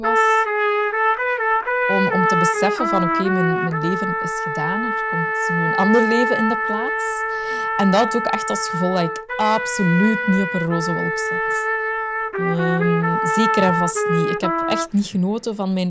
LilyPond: \new Staff \with { instrumentName = "trumpet" } { \time 4/4 \tempo 4 = 129 a'4 gis'4 a'8 b'8 a'8 b'8~ | b'8 a'4 gis'8 e'4 fis'4 | a'1~ | a'1~ |
a'1 | b'2. a'4~ | a'2~ a'8 g'8 fis'8 gis'8 | a'2 gis'4 e'4 | }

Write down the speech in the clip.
was, om, om te beseffen van oké, mijn, mijn leven is gedaan, er komt nu een ander leven in de plaats. En dat ook echt als gevolg dat ik absoluut niet op een roze wolk zat. Um, zeker en vast niet. Ik heb echt niet genoten van mijn